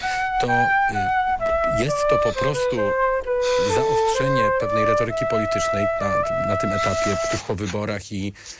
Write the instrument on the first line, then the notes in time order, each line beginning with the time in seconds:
flute
0.00 F#5
0.47 G5
0.92 F#5
1.39 E5
1.87 D5
2.35 C5
2.52 B4
2.76 C5
3.25 B4
3.68 A4
4.14 C5
4.59 D5
5.09 E5
6.00 D5
6.23 E5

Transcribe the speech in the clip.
to y, jest to po prostu zaostrzenie pewnej retoryki politycznej na, na tym etapie, tuż po wyborach i,